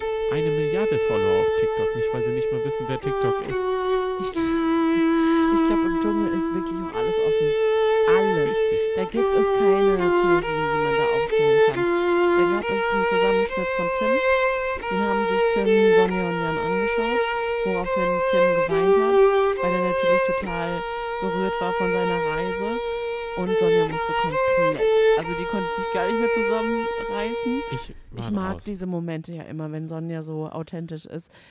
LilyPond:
\new Staff \with { instrumentName = "violin" } { \time 4/4 \tempo 4 = 69 a'2.~ a'8 g'8 | fis'4 e'2. | a'2~ a'8 g'4 f'8 | ais'4 a'8 f'4 ais'4 c''8~ |
c''4 ais'4 a'8 ais'4.~ | ais'8 c''4 g'4 c''4 ais'8~ | ais'2. a'8 ais'8 | c''8 a'8 ais'2. | }